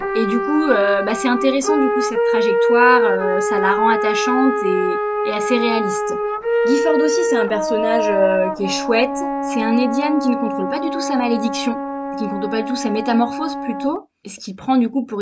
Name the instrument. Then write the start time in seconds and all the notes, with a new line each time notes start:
trombone
0.00 G4
1.64 G#4
2.13 A#4
3.19 G#4
6.41 A#4
7.50 D#4
8.57 C#4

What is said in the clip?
Et du coup, euh, bah, c'est intéressant du coup cette trajectoire, euh, ça la rend attachante et, et assez réaliste. Gifford aussi, c'est un personnage euh, qui est chouette. C'est un Edian qui ne contrôle pas du tout sa malédiction, qui ne contrôle pas du tout sa métamorphose plutôt, ce qu'il prend du coup pour